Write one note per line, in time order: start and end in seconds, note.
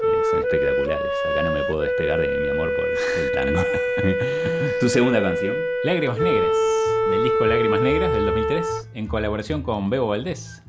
0.00 0.43 A4
0.43 0.86 B4
0.86 1.74 C#5
1.77 6.16 B4
6.16 8.81 A4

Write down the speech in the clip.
Eh, son espectaculares. Acá no me puedo despegar de mi amor por el tango. ¿Tu segunda canción? Lágrimas Negras, del disco Lágrimas Negras del 2003, en colaboración con Bebo Valdés.